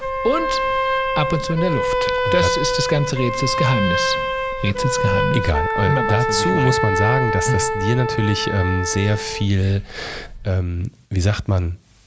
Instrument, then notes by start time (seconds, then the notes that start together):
oboe
0.00 C5
1.55 B4
3.14 C5
4.74 B4
5.53 A4